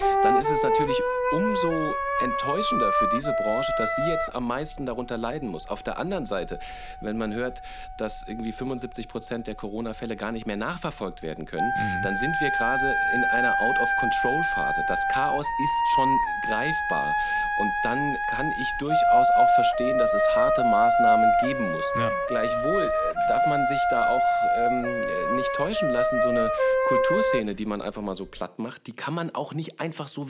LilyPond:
\new Staff \with { instrumentName = "flute" } { \time 4/4 \tempo 4 = 70 g'8 a'8 b'4 cis''4 d''8. e''16~ | e''4 fis''2.~ | fis''1~ | fis''4. g''2~ g''8~ |
g''2 ais''4 gis''4~ | gis''2 f''4 dis''4 | f''4 cis''4 dis''4 f''4~ | f''4 cis''4 dis''4 c''4 | }